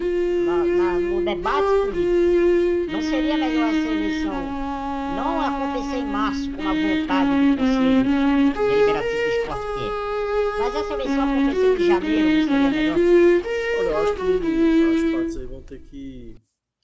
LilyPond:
\new Staff \with { instrumentName = "viola" } { \time 4/4 \tempo 4 = 125 f'2. g'4 | f'2 dis'2~ | dis'4 cis'2.~ | cis'4.~ cis'16 dis'4 cis'4 c'16~ |
c'8. cis'4 gis'4 ais'4 gis'16~ | gis'2. cis'4 | fis'8 f'8 dis'4 cis'8 dis'8 f'4 | ais'4 gis'8 fis'8 e'2 | }